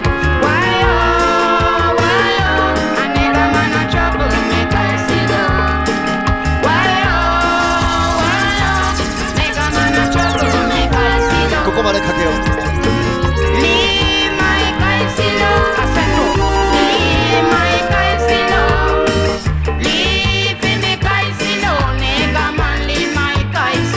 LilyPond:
<<
  \new Staff \with { instrumentName = "flute" } { \time 4/4 \tempo 4 = 99 cis''2 c''4 cis''4 | dis''4 f''4 dis''2~ | dis''1~ | dis''1 |
f''2 g''4 gis''4~ | gis''2 ais''4 gis''4~ | gis''4 dis''4 gis''4 g''4 | gis''8 g''8 f''2 dis''4 | }
  \new Staff \with { instrumentName = "oboe" } { \time 4/4 gis'4 ais'4 c''4 ais'4 | gis'1~ | gis'1~ | gis'1~ |
gis'2 ais'4 c''4~ | c''4 cis''2 c''4~ | c''2. ais'4 | dis''2 d''4 ais'4 | }
  \new Staff \with { instrumentName = "clarinet" } { \time 4/4 f'1 | dis'4 cis'4 c'2~ | c'1~ | c'1 |
cis'2. dis'4~ | dis'4 f'4 g'4 dis'4~ | dis'4 gis'4 dis'8 f'8 g'8 f'8 | dis'4 c''4 ais'8 gis'8 g'4 | }
  \new Staff \with { instrumentName = "bassoon" } { \time 4/4 cis'8 c'8 ais4 a4 ais4 | c'4 cis'4 gis2~ | gis1~ | gis1 |
cis'4 c'4 ais4 gis4~ | gis4 cis'8 c'8 ais4 gis4~ | gis8 g8 gis8 ais8 c'8 d'8 dis'8 d'8 | c'8 ais8 gis4 ais4 dis4 | }
>>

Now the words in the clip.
Why, oh, why, oh, a nigga man a trouble, make I see. Leave my bicycle, I said.